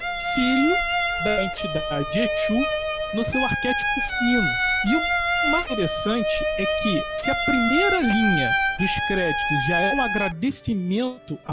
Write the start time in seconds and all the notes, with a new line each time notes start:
0.00 F5
1.57 D#5
3.32 G#5
4.08 F#5
4.86 F5
5.66 D#5
7.22 F5
8.01 G5
8.78 G#5